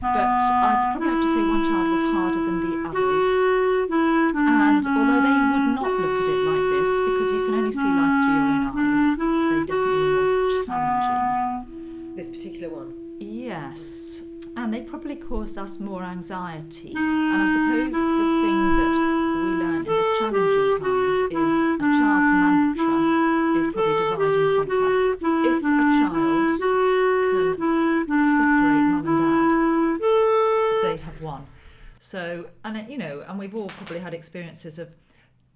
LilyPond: \new Staff \with { instrumentName = "clarinet" } { \time 4/4 \tempo 4 = 62 b4 e'2 fis'4 | e'8 d'8 cis'4 fis'2 | cis'4 d'8 e'8 fis'4 b4 | e'1~ |
e'4. dis'4 e'4.~ | e'8 a'8 g'8 fis'8 e'8 d'4 e'8~ | e'8 a'8 g'8 fis'8 e'8 d'8 e'8 fis'8~ | fis'8 e'8 d'4 e'4 a'4 | }